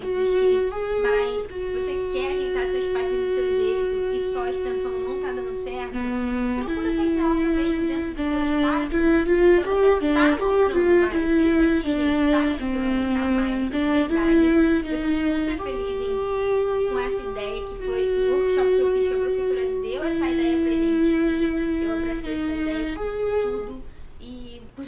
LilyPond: \new Staff \with { instrumentName = "viola" } { \time 4/4 \tempo 4 = 81 fis'4 gis'4 fis'2~ | fis'1 | b4 e'2 d'4 | e'8 f'8 g'8 d'8 g'8 f'8 e'4 |
d'4 c'4. d'8 e'4 | dis'4 g'2. | fis'2. e'4~ | e'2 dis'4 gis'4 | }